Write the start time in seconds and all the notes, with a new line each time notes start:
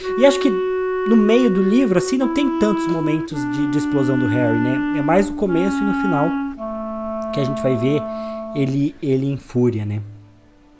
0.00 F#4
2.18 E4
3.30 D4
5.45 C#4
6.56 A3